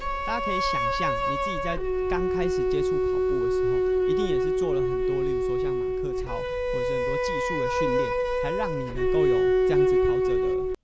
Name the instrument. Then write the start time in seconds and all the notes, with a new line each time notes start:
viola
0.00 C#5
1.77 F#4
6.26 B4
8.96 F#4